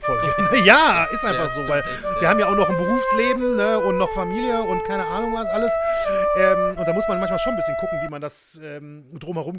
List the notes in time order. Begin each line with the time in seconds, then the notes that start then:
0.02 D5
0.65 D#5
2.02 D5
2.69 C5
3.39 B4
4.05 A4
5.41 E5
6.04 D5
6.75 E5